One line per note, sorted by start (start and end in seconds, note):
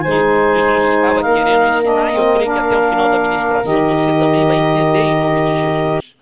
0.00 1.25 G#3
0.00 1.83 D#4
0.00 1.23 C5
0.00 1.20 G#5
1.21 3.64 A#3
1.21 6.00 A#4
1.21 1.81 F5
1.83 2.11 D4
1.83 2.44 D#5
2.11 2.41 C4
2.42 3.62 D4
2.48 3.65 F5
3.64 6.00 D#3
3.64 6.00 G4
3.64 6.00 D#5